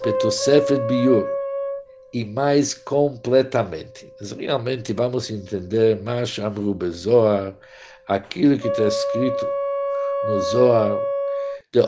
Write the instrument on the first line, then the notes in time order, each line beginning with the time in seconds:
horn
0.00 C5
0.36 C#5
1.85 C5
8.60 C#5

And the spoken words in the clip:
Betosefet Biur, e mais completamente. Nós realmente vamos entender mais Amru Bezoar, aquilo que está escrito no Zohar, de